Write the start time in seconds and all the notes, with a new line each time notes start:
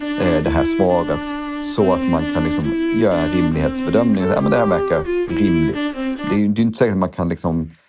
0.00 D4
0.44 E4
0.89 D4
1.78 C4
2.18 D4
2.64 E4
3.12 D4
3.52 C4
4.18 A4
4.39 G4
5.05 F4
5.29 E4
5.73 D4
5.93 C4
6.17 D4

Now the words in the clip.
det här svaret så att man kan liksom göra en rimlighetsbedömning. Ja, men det här verkar rimligt. Det är, det är inte säkert att man kan liksom